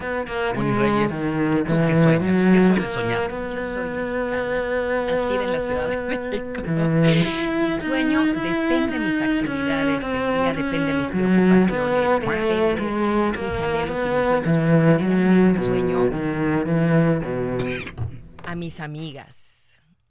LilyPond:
\new Staff \with { instrumentName = "cello" } { \time 4/4 \tempo 4 = 108 b8 ais8 gis4 dis4 e4 | fis4 ais4 b2~ | b1 | e4 e'4 dis'4 e'4 |
dis'4 cis'4 c'4 cis'4 | fis4 b4 a4 gis4 | ais4 b4 e4 fis4 | b,4 dis4 e4 b,4 | }